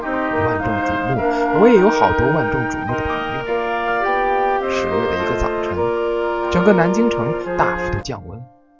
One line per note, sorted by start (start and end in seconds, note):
0.00 0.30 C4
0.00 1.14 D#4
0.00 0.58 G4
0.00 0.59 D#5
0.30 0.59 A#3
0.59 1.17 G#3
0.59 1.16 C5
0.59 1.73 F5
1.16 1.71 A#3
1.16 1.72 D4
1.16 2.86 A#4
1.71 2.86 D#3
1.71 2.86 D#4
1.71 3.46 G5
2.86 3.43 D#4
2.86 4.00 A#4
2.86 3.43 D#5
3.45 4.04 A#3
3.45 4.59 D5
3.45 4.03 F5
4.00 4.59 B3
4.00 5.14 G4
4.00 4.60 G5
4.59 4.88 C4
4.59 5.76 C5
4.59 5.75 D#5
4.89 5.17 A#3
5.15 5.74 A3
5.15 8.01 F4
5.75 7.45 A#3
5.75 7.44 A#4
5.75 7.45 D5
7.44 8.02 F3
7.44 8.01 G#4
7.44 8.02 C5